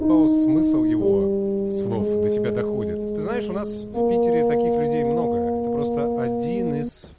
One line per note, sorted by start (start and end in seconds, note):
0.00 0.98 D#4
0.99 1.98 G3
1.98 3.93 G#3
3.93 6.89 A#3